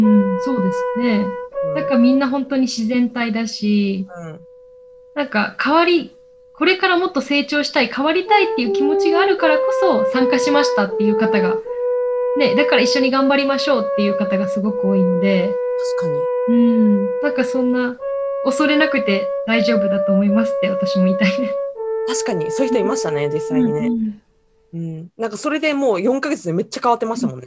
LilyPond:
\new Staff \with { instrumentName = "horn" } { \time 4/4 \tempo 4 = 80 b'2 cis''4 b'4~ | b'1~ | b'2. a'8 g'8~ | g'8 c''4 b'4 a'4 b'8~ |
b'4. cis''2 b'8~ | b'1 | cis''2 d''4 cis''4~ | cis''4 a'2. | }